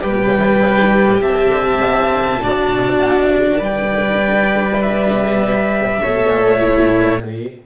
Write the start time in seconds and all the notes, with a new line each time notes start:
0.00 G3 G4 B4 G5
1.21 C4 E5 A5
2.41 D4 F#4 D5
3.58 G3 B4 G5
4.82 E5
6.02 A3 A4 C#5
6.60 E4